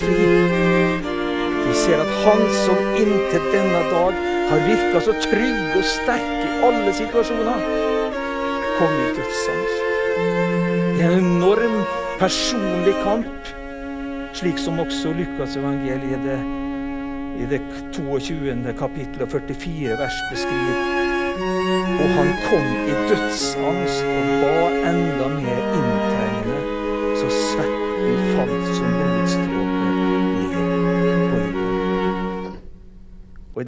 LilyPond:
<<
  \new Staff \with { instrumentName = "violin" } { \time 4/4 \tempo 4 = 59 c''4 d''2 dis''4 | f''4 g''4 f''4 dis''4 | cis''4 c''2 cis''4 | dis''4 f''2.~ |
f''2.~ f''8 fis''8 | gis''4 ais''8 gis''4 fis''8 f''4~ | f''4 dis''4 b'2 | cis''4 ais'4 cis''4 ais'4 | }
  \new Staff \with { instrumentName = "violin" } { \time 4/4 gis'8 g'8 f'4 b'4 c''4 | ais'2.~ ais'8 a'8 | ais'4 a'2 ais'4 | gis'1~ |
gis'1 | cis''2 c''4 gis'4~ | gis'4 ais'4 gis'2~ | gis'4 fis'4 gis'4 fis'4 | }
  \new Staff \with { instrumentName = "viola" } { \time 4/4 f'8 dis'8 d'4 g'2 | f'4 dis'4 d'4 dis'4 | f'1 | dis'4 cis'2.~ |
cis'1 | f'4 fis'8 f'8 dis'4 cis'4~ | cis'4 ais4 dis'2 | cis'1 | }
  \new Staff \with { instrumentName = "cello" } { \time 4/4 f4 ais8 a8 g4 c'4 | d'4 dis'4 ais4 c'4 | cis'8 dis'8 f'4 f4 ais4 | c'4 cis'2 cis4~ |
cis1 | cis'4 fis4 gis4 cis4 | cis'4 g4 gis4. fis8 | f4 fis4 f4 fis4 | }
>>